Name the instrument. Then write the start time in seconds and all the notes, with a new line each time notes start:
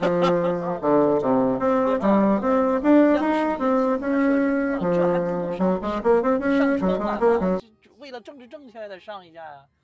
bassoon
0.00 F3
0.81 D3
1.21 C3
1.59 C4
2.01 G3
2.40 C4
2.82 D4
3.19 D#4
3.59 C4
4.00 C#4
4.80 F3
5.58 F#3
5.81 G#3
6.03 A#3
6.22 C4
6.39 C#4
6.81 F#3
6.98 G#3
7.19 A#3
7.39 F#3